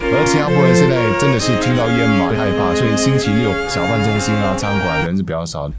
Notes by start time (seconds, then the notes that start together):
0.00 A#3 C#4 F4 A#4
0.44 F3 F4 A4 C5
0.91 A#3 A#4 C#5
1.36 C4 D#4 G#4 D#5
1.61 F5
1.75 F#5
1.83 C#4 F5
2.30 G#3 C4 D#5
3.21 C#4 F5
3.69 C#3
4.18 C4
4.61 A#3 A#4 G5